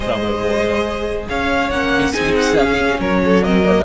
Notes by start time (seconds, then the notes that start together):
0.00 G#3 G#4 C5 D#5
1.28 C#4 C#5 F5
1.70 A#3 C#4 F#5
2.12 C4 D#4 G#4 G#5
2.36 F#5
2.57 C#4 F5
2.99 F#3 A#4 C#5
3.24 A4
3.43 C4 A#4 D#5
3.64 A#3